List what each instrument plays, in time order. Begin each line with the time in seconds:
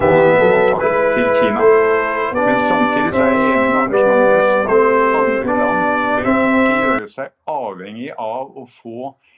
0.00 tuba E3, trombone B3, horn G4, trumpet E5
0.37 tuba F#3, horn A4
0.77 tuba G#3, trombone E4, horn B4, trumpet B4
1.55 tuba A3, horn A4, trumpet C5
2.31 tuba B3, trombone D4, horn G4, trumpet D5
3.11 tuba C4, trombone C4, trumpet E5
3.87 tuba G3, trombone B3, trumpet D5
4.67 tuba A3, trombone C4, trumpet C5
5.43 tuba B3, trombone D4, trumpet D5
6.22 trombone C4, tuba C4, trumpet E5